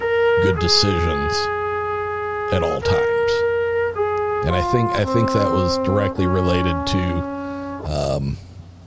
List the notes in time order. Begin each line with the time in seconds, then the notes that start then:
0.00 A#4
0.56 G#4
2.81 A#4
3.95 G#4
4.48 F4
5.02 C4
6.15 C#4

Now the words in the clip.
good decisions at all times. And I think I think that was directly related to um,